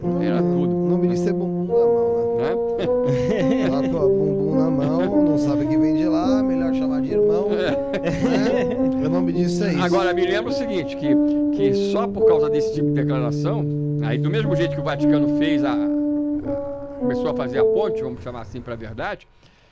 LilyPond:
\new Staff \with { instrumentName = "tuba" } { \time 4/4 \tempo 4 = 106 f2. ais4~ | ais4 b4 c'4 g4 | c'4 d'4 dis'4 c'4~ | c'8 gis4 cis'4 c'8 b8 c'8~ |
c'8 f4 f'4 cis'4 d'8~ | d'8 g4 a4 d4.~ | d4. cis'4 d'4.~ | d'4 cis'4 b4 a4 | }